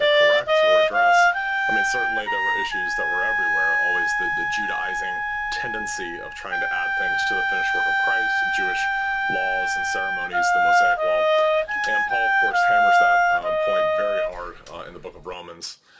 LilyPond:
\new Staff \with { instrumentName = "clarinet" } { \time 4/4 \tempo 4 = 134 d''4 dis''4 f''4 g''4~ | g''4 ais''4 gis''2~ | gis''1~ | gis''2~ gis''8 g''4.~ |
g''1~ | g''2. f''4~ | f''8 dis''4. gis''4 g''4 | f''2 dis''2 | }